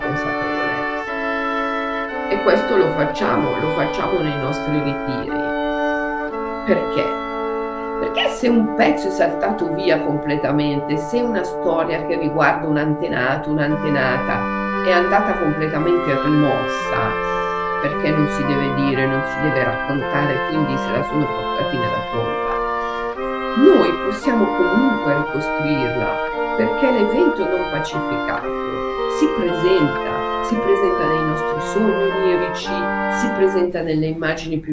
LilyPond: <<
  \new Staff \with { instrumentName = "oboe" } { \time 4/4 \tempo 4 = 57 d''4 e''4 fis''4 g''4~ | g''4 fis''4 e''2 | fis''1~ | fis''4 d''2 e''8 d''8~ |
d''2 c''2~ | c''4 d''4 dis''4 f''4 | g''4 f''4 g''8 f''8 dis''4 | f''8 dis''8 d''4 c''4 ais'4 | }
  \new Staff \with { instrumentName = "oboe" } { \time 4/4 a'2. b'4 | a'1~ | a'1~ | a'4 b'2 c''4~ |
c''4 b'4 g'4 a'8 ais'8 | c''4. ais'8 c''4 ais'4~ | ais'2. c''4~ | c''4. ais'4 a'8 g'4 | }
  \new Staff \with { instrumentName = "trombone" } { \time 4/4 fis'4 e'4 d'2 | e'4 d'4 cis'2 | d'1~ | d'2 g'2 |
a'4 g'8 f'8 e'4 f'4~ | f'2 g'4 f'4 | dis'4 d'4 dis'8 f'8 g'4 | f'2~ f'8 dis'8 d'4 | }
  \new Staff \with { instrumentName = "bassoon" } { \time 4/4 d'4 cis'4 c'4 b4 | cis'4 d'4 a2 | d'2 d2~ | d4 g2 c'4 |
f4 g4 c4 f8 g8 | a8 f8 ais4 c'4 d'4 | dis'4 ais4 dis'8 d'8 c'8 ais8 | a4 ais4 f4 g4 | }
>>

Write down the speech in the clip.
consapevolezza. E questo lo facciamo, lo facciamo nei nostri ritiri. Perché? Perché se un pezzo è saltato via completamente, se una storia che riguarda un antenato, un'antenata è andata completamente rimossa, perché non si deve dire, non si deve raccontare, quindi se la sono portati nella tomba, noi possiamo comunque ricostruirla perché l'evento non pacificato si presenta, si presenta nei nostri sogni onirici, si presenta nelle immagini più